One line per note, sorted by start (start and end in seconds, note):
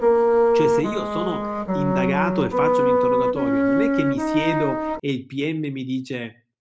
0.00 0.82 A#3
0.82 1.65 G#3
1.66 2.50 F#3
2.50 3.33 B3
3.33 4.16 C#4
4.16 4.99 D#4